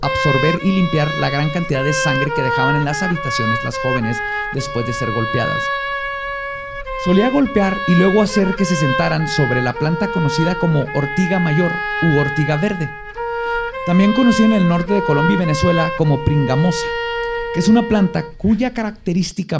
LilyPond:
\new Staff \with { instrumentName = "oboe" } { \time 4/4 \tempo 4 = 105 c''4 cis''2 c''4 | ais'4 gis'8 cis''4 c''8 gis'4 | cis''1 | c''4 cis''4. c''16 ais'16 c''4 |
gis'4 ais'2 gis'4~ | gis'2. ais'4 | c''2 ais'4 c''4 | ais'1 | }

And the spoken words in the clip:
absorber y limpiar la gran cantidad de sangre que dejaban en las habitaciones las jóvenes después de ser golpeadas. Solía golpear y luego hacer que se sentaran sobre la planta conocida como ortiga mayor u ortiga verde, también conocida en el norte de Colombia y Venezuela como pringamosa, que es una planta cuya característica